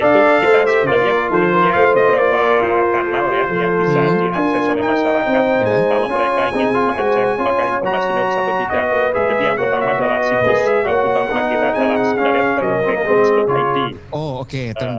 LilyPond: <<
  \new Staff \with { instrumentName = "trumpet" } { \time 4/4 \tempo 4 = 138 f''4. e''8 d''4 c''4 | f''8 dis''8 d''4 c''2~ | c''2 gis''4 g''4~ | g''4 gis''2.~ |
gis''2 ais''2 | dis''4 e''4 fis''8 e''8 dis''4~ | dis''8 e''8 fis''2 gis''8 fis''8 | f''4 dis''2 cis''4 | }
  \new Staff \with { instrumentName = "horn" } { \time 4/4 d''4 c''4. ais'8 a'8 ais'8 | c''4. ais'4. a'8 g'8 | a'2 ais'2 | c''2 cis''4 gis'4 |
c''4 cis''2. | b'2 cis''4 b'4~ | b'4 cis''4 b'8 a'8 gis'4~ | gis'4 ais'4 gis'2 | }
  \new Staff \with { instrumentName = "trombone" } { \time 4/4 a'4. g'8 f'2~ | f'1~ | f'2. dis'4~ | dis'2 f'4 dis'8 f'8 |
fis'4 f'4 fis'2~ | fis'4 gis'4 fis'2 | gis'4 fis'4 dis'2 | cis'4. c'16 ais16 c'4 f'4 | }
  \new Staff \with { instrumentName = "tuba" } { \time 4/4 d'4 a4 ais4 f4 | a4 ais4 f'2 | f2 d'4 dis'4 | c'4 gis4 cis'4 c'4 |
gis4 cis'4 fis2 | b8 ais8 gis4 ais4 b4 | ais8 gis8 ais4 b4 c'4 | cis'4 fis4 gis4 cis4 | }
>>